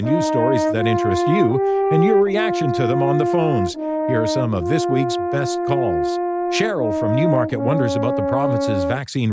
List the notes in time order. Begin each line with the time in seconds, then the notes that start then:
0.02 D#4
0.75 F4
1.50 G4
2.26 F4
3.73 D#4
4.51 F4
6.75 D#4
7.48 C#4